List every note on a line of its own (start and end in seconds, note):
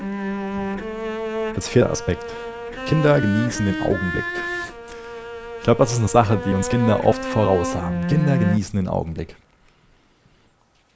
0.00 0.78 G3
0.80 1.55 A3
1.55 2.72 A#3
2.76 3.11 C4
3.11 3.50 D4
3.53 3.91 D#4
3.91 4.68 F4
4.68 6.24 A#3
6.24 7.02 B3
7.05 7.80 C4
7.80 8.57 F3